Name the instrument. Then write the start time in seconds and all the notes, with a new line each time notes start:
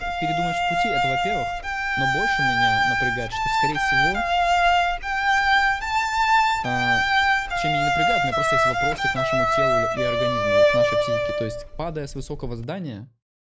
violin
0.00 F5
1.62 G5
3.31 A5
3.74 G5
4.14 F5
5.02 G5
5.81 A5
6.64 G5
7.50 F5
8.31 E5
8.73 F5
8.97 G5
9.15 E5
9.96 D5